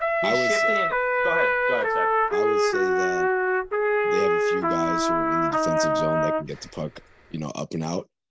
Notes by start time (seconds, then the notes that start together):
0.00 E5
0.91 B4
1.83 A4
2.31 G#4
2.73 F#4
3.71 G#4
4.62 E4
5.53 D#4